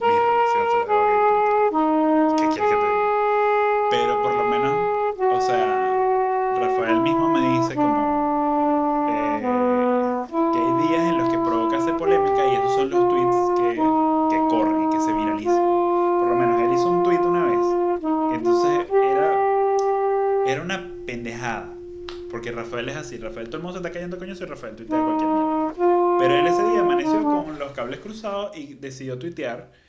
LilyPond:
\new Staff \with { instrumentName = "saxophone" } { \time 4/4 \tempo 4 = 70 ais'4 gis'4 dis'4 gis'4~ | gis'2 fis'2 | e'4 d'2 b4 | e'2 g'4 f'4 |
dis'2 f'2~ | f'4 dis'8 f'8 g'2 | f'1~ | f'4 dis'4 f'4. dis'16 d'16 | }